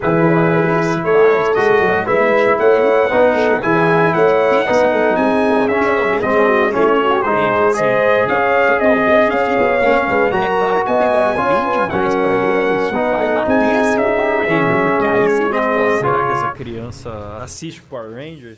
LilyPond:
<<
  \new Staff \with { instrumentName = "trumpet" } { \time 4/4 \tempo 4 = 116 b'2 cis''4 dis''4 | e''4 fis''2 gis''4 | fis''2 gis''4 e''4 | dis''4 cis''4 c''4 dis''4 |
f''4 dis''4 f''2 | ais''4 gis''2 fis''4~ | fis''2 gis''4 e''4~ | e''4 dis''8 cis''8 dis''4 cis''4 | }
  \new Staff \with { instrumentName = "horn" } { \time 4/4 gis'2 a'2 | b'4 cis''4 b'8 a'8 gis'4 | cis''4 b'8 a'8 gis'2~ | gis'8 fis'8 e'8 fis'8 gis'4 c''4 |
cis''4 dis''4 cis''4. b'8 | ais'4 dis''4 cis''8 b'8 ais'4~ | ais'4 b'8 a'8 gis'2~ | gis'1 | }
  \new Staff \with { instrumentName = "trombone" } { \time 4/4 e'2. fis'4 | e'2 dis'4 e'4~ | e'4 dis'2 cis'4 | c'4 cis'4 dis'4 gis'4~ |
gis'2. cis'4 | fis'2 f'4 cis'4~ | cis'4 dis'2. | cis'2 c'4 f'4 | }
  \new Staff \with { instrumentName = "tuba" } { \time 4/4 e2 a4 gis8 fis8 | gis4 a4 b4 e4 | a4 b4 c'4 cis'4 | gis4 a4 gis2 |
cis'4 c'4 cis'8 b8 ais8 gis8 | fis4 b4 cis'4 fis4~ | fis4 b4 c'4 cis'4 | e8 fis8 gis2 cis4 | }
>>